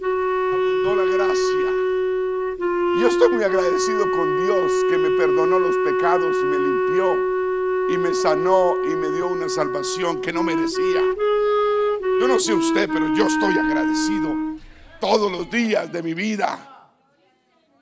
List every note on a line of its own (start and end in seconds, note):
0.00 2.57 F#4
2.58 3.43 F4
3.44 10.30 F#4
10.31 10.71 E4
10.71 11.14 F#4
11.15 11.99 G#4
11.99 12.42 F#4
12.42 12.85 E4
12.85 14.57 D#4